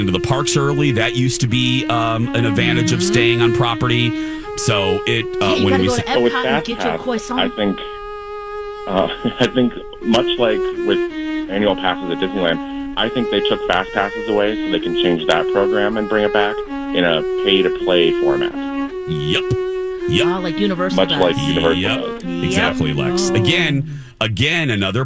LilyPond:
\new Staff \with { instrumentName = "viola" } { \time 4/4 \tempo 4 = 81 f'2 dis'4 cis'8 dis'8 | f'4 dis'4 gis'4 fis'4 | ais'4 gis'2.~ | gis'4. f'8 fis'8 f'8 dis'8 cis'8~ |
cis'4. gis'4 ais'4 dis'8 | f'8 fis'4 gis'4 cis'8 fis'4 | f'4 cis'8 fis'4. f'8 dis'8 | cis'4. c'16 ais16 c'4 f'4 | }